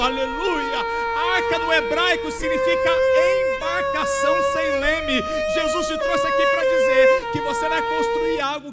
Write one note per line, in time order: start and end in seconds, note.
0.00 2.39 A#4
2.41 3.61 C5
3.61 4.81 C#5
4.82 6.01 D#5
6.01 6.60 C#5
6.60 7.20 C5
7.21 8.41 A#4